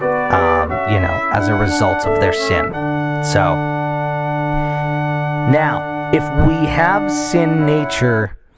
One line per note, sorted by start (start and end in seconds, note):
0.00 0.68 B3
0.00 0.32 F#4
0.00 0.66 B4
0.00 0.68 D5
0.32 0.66 G4
0.66 1.35 C#4
0.66 1.01 F#4
0.66 8.25 A4
0.66 1.37 E5
1.01 1.68 E4
1.35 2.03 D4
1.35 2.04 F#5
1.68 2.35 D4
2.04 2.71 A3
2.04 2.71 E5
2.36 2.70 C#4
2.71 6.90 D3
2.71 7.57 D4
2.71 8.26 F#5
6.90 7.57 D4
7.57 8.26 C#4
7.57 8.25 E4